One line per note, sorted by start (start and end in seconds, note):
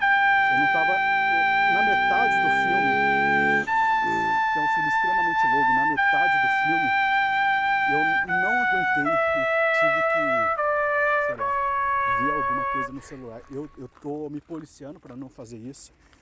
0.00 3.65 G5
3.66 5.96 A5
5.96 8.27 G5
8.27 9.04 F#5
9.05 10.57 E5
10.57 11.34 D5
11.38 12.92 C#5